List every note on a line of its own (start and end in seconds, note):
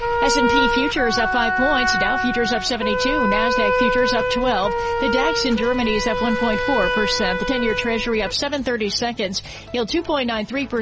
0.00 0.92 A#4
0.95 2.80 F#4
2.80 4.63 B4
4.63 5.56 A#4
5.56 8.32 B4